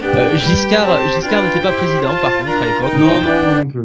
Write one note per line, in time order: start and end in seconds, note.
0.00 0.41 B3
0.00 0.40 D4
0.00 0.41 G4
0.00 0.81 G5
0.41 0.81 G3
0.41 1.22 G4
0.41 0.83 B4
0.81 1.23 C4
0.81 1.24 C5
0.81 1.21 A5
1.21 1.64 D4
1.21 1.62 F4
1.21 1.64 B4
1.21 2.02 G5
1.64 2.04 E4
1.64 2.03 G4
1.64 2.44 C5
2.03 2.83 F4
2.03 2.44 F4
2.03 2.43 A5
2.44 2.82 D4
2.44 3.02 A#4
2.44 2.82 A#5
2.82 3.23 D#4
2.82 3.62 G5
3.02 3.22 C5
3.23 3.63 B3
3.23 3.63 D4
3.23 3.63 D5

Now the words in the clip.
Euh, Giscard, Giscard n'était pas président, par contre, à l'époque. Non, non, moi non plus.